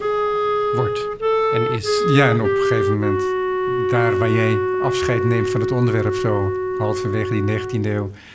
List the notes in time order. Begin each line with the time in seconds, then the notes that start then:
0.00 G#4
1.19 A4
1.82 G#4
2.40 G4
2.98 F#4